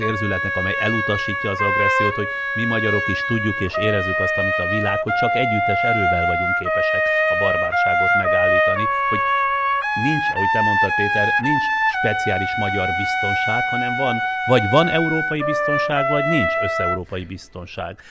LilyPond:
\new Staff \with { instrumentName = "trumpet" } { \time 4/4 \tempo 4 = 113 cis''2. c''4 | cis''2. dis''4~ | dis''4. f''2~ f''8~ | f''8 dis''2 f''4 dis''8~ |
dis''8 cis''2 gis''4 a''8~ | a''8 gis''4 a''4 fis''4.~ | fis''1~ | fis''4 d''4 e''2 | }